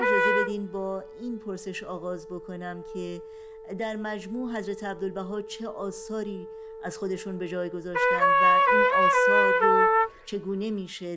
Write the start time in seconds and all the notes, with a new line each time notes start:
0.00 B4
0.48 A4
7.94 B4
8.19 C#5
8.66 B4
8.90 C#5
9.13 B4
9.60 A4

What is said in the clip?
اجازه بدین با این پرسش آغاز بکنم که در مجموع حضرت عبدالبها چه آثاری از خودشون به جای گذاشتند و این آثار رو چگونه میشه